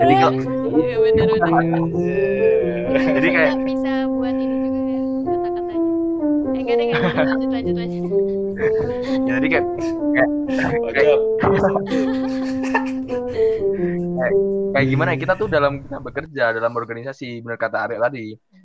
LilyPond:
\new Staff \with { instrumentName = "tuba" } { \time 4/4 \tempo 4 = 126 c4 c'8 b8 a4 e4 | f8 g8 a8 f8 c'2~ | c'2. f'4 | e'4 d'8 c'8 ais4 c'4 |
f4 g4 a8 b8 c'4 | f'8 e'8 d'4 c'8 ais8 a4 | g4 c'2~ c'8 b8 | a8 g8 f4 g4 c4 | }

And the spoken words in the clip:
Jadi kalau ya, bener, bener. jadi kayak bisa buat ini juga ya kata-katanya. Eh, enggak deh, enggak. lanjut lanjut lanjut. ya, jadi kayak kayak, kayak, kayak, kayak gimana ya kita tuh dalam kita bekerja dalam organisasi benar kata Arya tadi